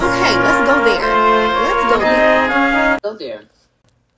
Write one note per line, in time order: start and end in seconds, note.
0.00 0.49 A#2
0.00 0.98 C#4
0.00 1.01 F4
0.00 1.00 A#4
0.50 1.00 A#3
1.00 1.50 A3
1.00 2.00 F4
1.00 1.50 C5
1.00 1.75 C5
1.51 2.01 A#3
1.51 1.99 C#5
1.75 1.98 A#4
1.98 2.51 C4
1.98 2.49 D#4
1.98 2.98 G#4
1.98 2.48 D#5
2.48 2.73 C#4
2.48 2.99 C#4
2.48 2.98 F5
2.73 2.98 D#4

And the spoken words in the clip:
Okay, let's go there. Let's go mm-hmm. there. Go there.